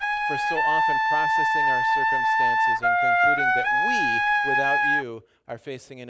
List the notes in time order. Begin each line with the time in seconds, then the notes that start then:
0.00 G#5
0.56 A5
2.81 F5
3.37 F#5
3.64 G#5